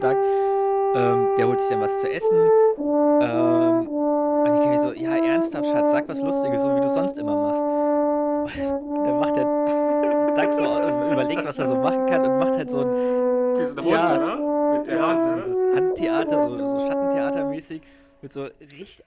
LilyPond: \new Staff \with { instrumentName = "horn" } { \time 4/4 \tempo 4 = 109 g'1 | a'4 d'4 e'4 d'4~ | d'4 e'4 d'4 cis'4~ | cis'4 d'2~ d'8 cis'8 |
d'1~ | d'4 c'2 b4~ | b4 e'4 d'4 e'4 | fis'4 e'8 d'8 cis'2 | }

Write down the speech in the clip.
Doug. Ähm, der holt sich dann was zu essen. Ähm, und die Carrie so, ja, ernsthaft, Schatz, sag was Lustiges, so wie du sonst immer machst. Und dann macht der Doug so, also überlegt, was er so machen kann und macht halt so ein Diesen Hund, Ja. oder? Mit der ja, Hand, so oder? dieses Handtheater, so, so Schattentheatermäßig, mit so richtig,